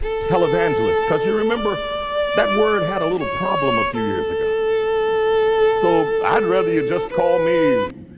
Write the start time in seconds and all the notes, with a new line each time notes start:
0.02 A4
1.56 D5
3.19 C#5
3.93 A4
7.10 B4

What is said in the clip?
televangelist, because you remember that word had a little problem a few years ago. So I'd rather you just call me